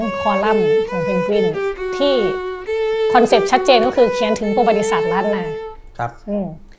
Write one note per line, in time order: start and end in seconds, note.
0.00 0.43 C#5
0.43 0.87 A4
0.87 1.31 B4
1.32 1.53 A4
1.53 1.75 G4
1.76 2.65 F#4
2.66 3.29 A4
3.29 3.51 G4
3.53 3.95 F#4
3.95 4.39 B4
4.42 5.75 A4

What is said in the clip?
คอลัมน์ของเพนกวินที่ concept ชัดเจนก็คือเขียนถึงประวัติศาสตร์ล้านนา ครับอืม